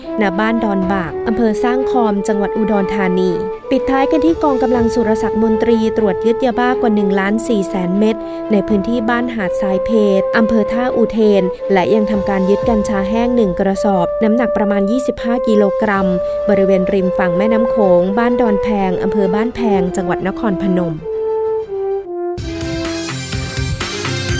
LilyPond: \new Staff \with { instrumentName = "horn" } { \time 4/4 \tempo 4 = 83 e'4. fis'8 gis'4 a'4~ | a'4 b'4 a'2~ | a'4 gis'4 e'2~ | e'4 c''2~ c''8 b'8 |
c''2. d''4~ | d''4 c''4 d''4. c''8~ | c''4 b'4 a'4 g'8 f'8 | e'4 a'4 g'8 f'8 e'4 | }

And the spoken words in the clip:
ณบ้านดอนบากอำเภอสร้างคอมจังหวัดอุดรธานี ปิดท้ายกันที่กองกำลังสุรศักดิ์มนตรีตรวจยึดยาบ้ากว่า1ล้าน4แสนเม็ด ในพื้นที่บ้านหาดทรายเพดอำเภอท่าอุเทนและยังทำการยึดกัญชาแห้งหนึ่งกระสอบ น้ำหนักประมาณ 25 กิโลกรัม บริเวณริมฝั่งแม่น้ำโขง บ้านดอนแพงอำเภอบ้านแพง จังหวัดนครพนม